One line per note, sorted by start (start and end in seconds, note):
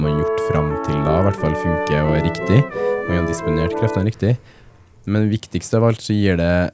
0.00 1.01 A3
0.00 0.68 E4
0.00 0.67 A4
0.00 0.70 C#5
0.67 1.35 C#4
0.67 1.34 E4
0.67 1.37 A4
1.04 1.35 G3
1.35 2.03 F#3
1.35 2.37 D4
1.35 2.04 A4
1.35 2.04 D5
2.04 2.38 E3
2.04 2.33 G#4
2.04 2.69 E5
2.33 2.71 F#3
2.33 2.71 C4
2.33 2.67 A4
2.69 3.04 G#3
2.69 3.05 B3
2.69 3.04 B4
2.69 3.37 D5
3.04 3.37 E3
3.04 3.69 E4
3.04 3.38 G#4
3.37 4.09 A3
3.37 4.05 E4
3.37 3.71 C5
3.69 4.03 D4
3.69 4.08 B4